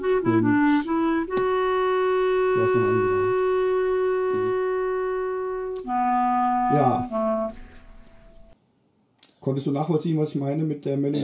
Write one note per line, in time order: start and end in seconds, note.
0.00 0.21 F#4
0.22 0.41 E4
0.41 0.83 D4
0.84 1.26 E4
1.27 5.84 F#4
5.84 7.09 B3
7.09 7.50 A3